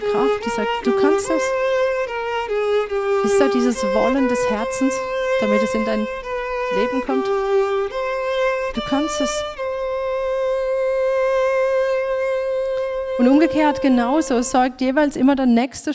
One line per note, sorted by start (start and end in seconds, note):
0.00 0.41 G#4
0.41 0.83 A#4
0.83 1.24 G4
1.24 2.07 C5
2.07 2.48 A#4
2.48 2.89 G#4
2.89 3.72 G4
3.74 4.16 C5
4.16 4.56 B4
4.56 6.23 C5
6.23 7.06 B4
7.08 7.90 G4
7.90 8.73 C5
8.75 9.56 D5
9.56 14.56 C5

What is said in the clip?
Kraft, die sagt, du kannst es. Ist da dieses Wollen des Herzens, damit es in dein Leben kommt? Du kannst es. Und umgekehrt genauso sorgt jeweils immer der nächste